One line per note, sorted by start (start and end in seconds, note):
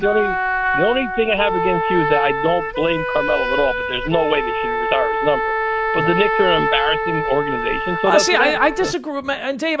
0.00 1.36 F#4
1.36 2.74 A4
2.74 4.10 B4
4.10 8.93 A4